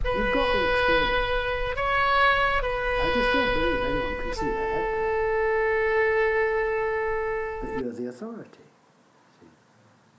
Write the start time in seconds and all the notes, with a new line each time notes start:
0.04 B4
1.76 C#5
2.62 B4
4.36 A4